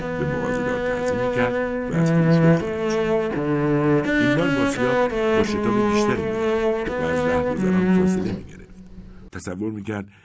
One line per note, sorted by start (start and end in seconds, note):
0.00 1.92 B3
1.92 2.60 E3
2.60 3.30 A3
3.35 4.04 D3
4.04 4.39 D4
4.39 4.74 C#4
4.76 5.10 B3
5.10 5.45 A3
5.46 6.15 G#3
6.15 6.86 A3
6.87 7.56 B3
7.56 8.27 F#3